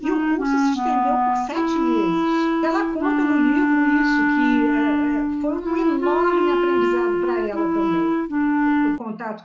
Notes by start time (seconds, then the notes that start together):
0.00 D#4
0.38 C#4
0.74 B3
1.51 E4
2.97 D4
5.62 E4
5.99 F4
7.52 E4
8.28 D4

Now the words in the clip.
E o curso se estendeu por sete meses. Ela conta no livro isso, que é, é foi um enorme aprendizado para ela também o contato